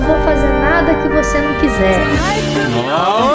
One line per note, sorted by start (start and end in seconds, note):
0.00 2.20 G3
0.00 1.10 D4
0.00 2.20 A#4
0.00 1.09 G5
1.10 2.20 G4
1.10 1.65 D5
1.65 2.20 D#5